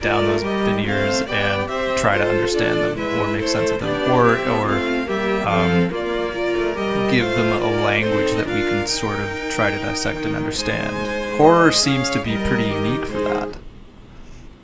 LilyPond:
<<
  \new Staff \with { instrumentName = "violin" } { \time 4/4 \tempo 4 = 142 d''4 dis''4 f''4 g''4 | e''4 c''4 d''4 e''4 | c''4 d''4 e''4 f''4 | e''4 f''4 d''2 |
dis''4 f''4 d''4 c''8. dis''16 | f''4 g''2.~ | g''4 gis''2 dis''4 | f''4 dis''2 c''4 | }
  \new Staff \with { instrumentName = "violin" } { \time 4/4 ais'2 c''4 d''4 | c''4 a'2 b'4 | a'4 g'2 f'4 | g'4 a'4 f'4 ais'4~ |
ais'4 c''4 ais'4 a'4 | ais'1~ | ais'4 c''2. | cis''4 ais'2 gis'4 | }
  \new Staff \with { instrumentName = "viola" } { \time 4/4 f'4 g'4 c'4 g'4~ | g'4 f'2 e'4~ | e'4 d'4 c'8 b8 c'4 | ais4 c'4 ais4 f'4 |
g'4 f'2 dis'4 | f'4 dis'2.~ | dis'2. gis'4~ | gis'4 ais'4 g'4 dis'4 | }
  \new Staff \with { instrumentName = "cello" } { \time 4/4 ais8 a8 g4 a4 b4 | c'4 f'4 d'4 gis4 | a4 b4 c'4 a4 | g4 f4 ais4. a8 |
g4 a4 ais4 c'4 | d'4 dis'2. | dis4 gis2. | cis'4 g4 dis4 gis4 | }
>>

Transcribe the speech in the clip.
down those veneers and try to understand them or make sense of them or or um, give them a language that we can sort of try to dissect and understand. Horror seems to be pretty unique for that.